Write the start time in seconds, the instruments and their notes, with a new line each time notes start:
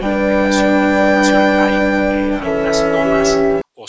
0.00 bassoon G3, cello D4, horn B4, violin G5
2.41 bassoon E3, cello C#4, horn A4, violin E5
3.02 horn G4